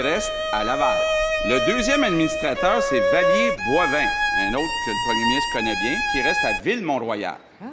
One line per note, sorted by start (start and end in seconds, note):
0.00 2.54 D#5
2.55 3.57 C#5
3.58 4.57 G#5
4.57 5.57 A#5
5.57 6.59 G#5